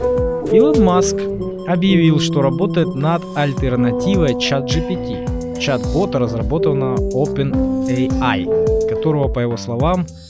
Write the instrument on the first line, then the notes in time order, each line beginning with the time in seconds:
tuba
0.00 B3
0.48 A3
0.91 G3
1.38 F#3
1.88 E3
2.81 F#3
3.75 B3
6.55 G3
7.50 C4
8.45 A3